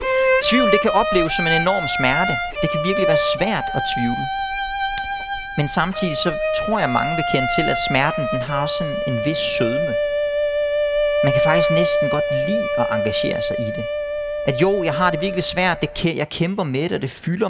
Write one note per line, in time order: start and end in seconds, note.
0.01 0.41 C5
0.41 0.84 D5
0.86 1.28 D#5
1.28 1.66 G5
1.66 2.51 F5
2.55 3.37 D5
3.37 5.91 G5
5.93 6.77 D#5
6.77 8.01 F5
8.01 8.43 D#5
8.47 16.06 D5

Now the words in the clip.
Tvivl, det kan opleves som en enorm smerte. Det kan virkelig være svært at tvivle. Men samtidig så tror jeg, mange vil kende til, at smerten den har også en, en vis sødme. Man kan faktisk næsten godt lide at engagere sig i det. At jo, jeg har det virkelig svært, det, jeg kæmper med det, og det fylder